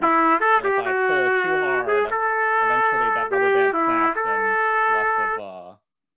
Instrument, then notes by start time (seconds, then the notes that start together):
trumpet
0.02 E4
0.40 A4
0.63 G4
0.85 F#4
1.87 G#4
2.10 A4
3.31 G4
3.73 E4
4.15 A4